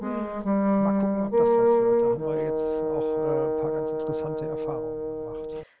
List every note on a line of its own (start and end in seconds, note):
0.00 0.43 G#3
0.43 1.30 G3
1.30 2.17 A#3
2.17 5.63 D#3